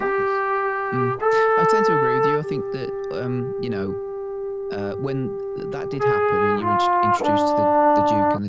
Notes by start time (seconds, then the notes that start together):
0.00 G4
1.21 A4
2.40 G4
5.99 G#4
6.59 F4
7.22 D4